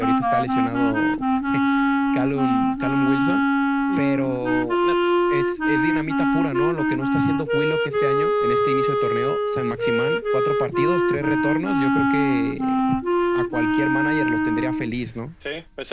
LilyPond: \new Staff \with { instrumentName = "clarinet" } { \time 4/4 \tempo 4 = 129 c'8 ais8 c'8 cis'8 dis'8 c'8 cis'4~ | cis'4 c'4 cis'2~ | cis'4. dis'8 f'2 | dis'4 cis'4 f'8 dis'8 cis'4 |
ais'4 gis'2.~ | gis'4 ais'4 gis'4 f'4 | dis'4 cis'2 c'4 | f'4 dis'2. | }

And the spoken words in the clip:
ahorita está lesionado Callum, Callum Wilson. Pero es, es, dinamita pura, ¿no? Lo que no está haciendo Willock este año, en este inicio de torneo, San Maximán, cuatro partidos, tres retornos. Yo creo que a cualquier manager lo tendría feliz, ¿no? Sí, pues